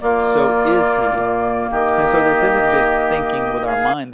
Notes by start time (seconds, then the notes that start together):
0.00 A#3 F4 D5
1.11 A#2
1.70 D#3 G4 D#5
3.66 G#4 F5